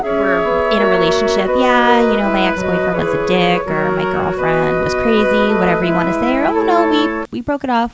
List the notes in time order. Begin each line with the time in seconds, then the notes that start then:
0.00 C#4 G#4 C#5 E5
0.43 B3
0.75 A#3 F#4
1.45 B3 B4 D#5
1.84 A#3
2.18 G#3 E4 E5
2.55 F#3 F#4 D#5
2.90 E3 G#4 C#5
3.65 F#3 F#4 A#4
4.36 B2 B4 D#5
5.13 B3
5.46 A3
5.80 G#3 E4 E5
6.53 A3 A4 C#5